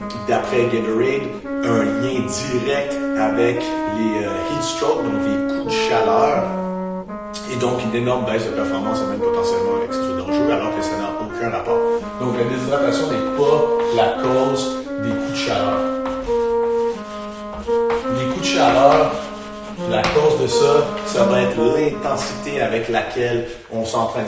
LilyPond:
\new Staff \with { instrumentName = "bassoon" } { \time 4/4 \tempo 4 = 85 gis2 cis'4 gis4 | cis'4 dis'4 e'4 cis'4 | a4 fis4 gis2 | cis'8 c'8 ais4 c'8 d'8 dis'4 |
f'8 ais8 gis4 cis'8 c'8 ais4 | c'4 cis'4 c'4 ais4 | gis4 ais8 c'8 cis'4 gis4 | f4 ais8 gis8 g8 dis8 gis4 | }